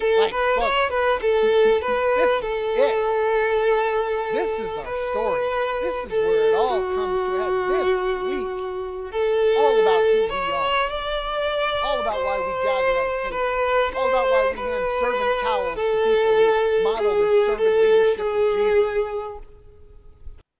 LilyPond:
\new Staff \with { instrumentName = "violin" } { \time 4/4 \tempo 4 = 99 a'8 b'8 cis''8 b'8 a'4 b'4 | a'1 | b'2 a'4 fis'4~ | fis'2. a'4~ |
a'4 cis''4 d''2 | c''2 b'4 c''4 | b'2 a'2 | gis'4 a'4 gis'2 | }